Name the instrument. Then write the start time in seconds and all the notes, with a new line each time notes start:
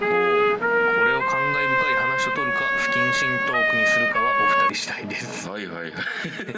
trumpet
0.01 G#4
0.60 A#4
1.19 C5
2.35 C#5
3.53 D#5
4.13 C#5